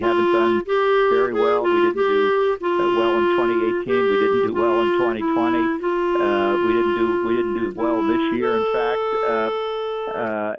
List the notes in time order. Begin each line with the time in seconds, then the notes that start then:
0.00 F4
0.65 G4
1.31 G#4
1.61 F4
1.94 G4
2.60 F4
3.85 G4
4.52 F4
5.16 E4
5.79 F4
7.74 E4
8.38 A4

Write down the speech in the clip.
haven't done very well. We didn't do uh, well in 2018. We didn't do well in 2020. Uh, we didn't do we didn't do well this year. In fact, uh, uh,